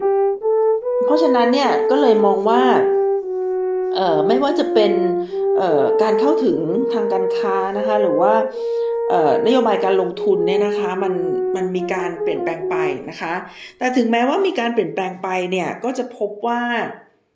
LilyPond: \new Staff \with { instrumentName = "horn" } { \time 4/4 \tempo 4 = 148 g'4 a'4 b'2 | a'2 g'2 | fis'2 g'4 f'4~ | f'4 g'4 a'2 |
ais'2. c''4~ | c''4 ais'2.~ | ais'4 gis'2 fis'4~ | fis'4 f'8 fis'8 gis'8 f'8 fis'4 | }